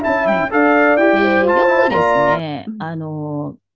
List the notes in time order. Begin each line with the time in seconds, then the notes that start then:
0.00 C#4 E4 E5 A5
0.26 G5
0.50 D4 A4 D5 F5
0.96 E4 G4 G5
1.22 C5
1.43 F4 A5
1.67 E4
1.90 A#3 F4 D5 A#5